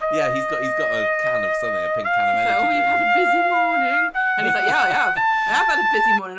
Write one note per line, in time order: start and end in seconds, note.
0.00 2.04 D#5
2.04 4.11 F5
4.13 5.16 F#5
5.16 6.19 A5